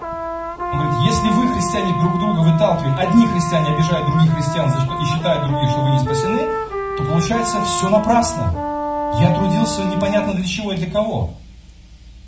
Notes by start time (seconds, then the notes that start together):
0.00 E4
0.58 F4
2.40 E4
3.03 F4
4.26 E4
4.88 F4
5.19 E4
5.49 D4
6.05 A4
6.70 G4
7.32 F4
7.93 E4
8.52 D4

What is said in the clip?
Он говорит, если вы, христиане, друг друга выталкиваете, одни христиане обижают других христиан за что, и считают других, что вы не спасены, то получается все напрасно. Я трудился непонятно для чего и для кого.